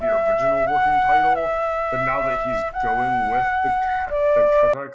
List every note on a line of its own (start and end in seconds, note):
0.00 0.67 E5
0.67 1.35 F#5
1.35 2.71 E5
2.72 4.09 F#5
4.10 4.74 D5